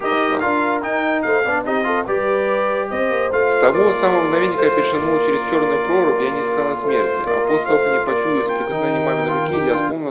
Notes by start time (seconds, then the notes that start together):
0.00 D#4 G4 A#4 D#5
0.39 D4 F4 F5
0.81 D#4 G5
1.22 A3 C5 F5
1.44 B3 D4 D5
1.65 C4 D#4 G4 D#5
1.84 F4 A4
2.06 G3 G4 B4 D5
2.89 C4 C5 D#5
3.10 A#3
3.31 A3 F4 F5
3.72 A#3 A#4 D5
4.54 A3 C5
4.93 A#3 A#4 D5
6.81 A3 C5
7.25 A#3 A#4 D5
7.47 D#5
7.65 A3 C5 F5
8.06 A#3 A#4 D5
8.48 G5
8.69 D#3 D#4
9.28 F4
9.53 D#4 G4
9.72 D4 F4